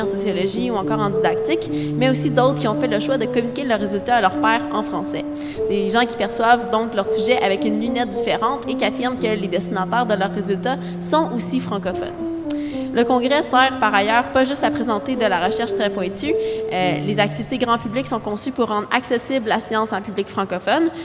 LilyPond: \new Staff \with { instrumentName = "tuba" } { \time 4/4 \tempo 4 = 111 g4 fis8 d8 a4 d4~ | d4 d'4 b4 cis'4 | d'2~ d'16 a8. ais4~ | ais4 a4 d'8 c'8 ais4 |
c'4 f2.~ | f2 f'8 e'8 d'8 c'8 | ais4 c'4 cis'4 d'8 cis'8 | b8 a8 g4 a4 d4 | }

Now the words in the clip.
en sociologie ou encore en didactique, mais aussi d'autres qui ont fait le choix de communiquer leurs résultats à leur père en français. Des gens qui perçoivent donc leur sujet avec une lunette différente et qui affirment que les destinataires de leurs résultats sont aussi francophones. Le congrès sert par ailleurs pas juste à présenter de la recherche très pointue. Euh, les activités grand public sont conçues pour rendre accessible la science en public francophone,